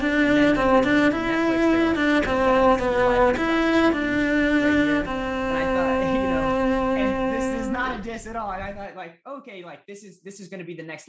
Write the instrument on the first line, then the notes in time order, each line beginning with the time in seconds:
cello
0.00 D4
0.55 C4
0.84 D4
1.11 E4
1.95 D4
2.25 C4
2.79 B3
3.36 E4
3.92 D4
5.05 C4